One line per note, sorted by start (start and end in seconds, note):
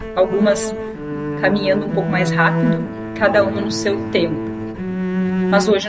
0.00 0.94 A3
0.94 1.88 D3
1.88 2.84 E3
2.84 4.74 A2
4.78 5.73 F#3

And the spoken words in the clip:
algumas caminhando um pouco mais rápido, cada uma no seu tempo. Mas hoje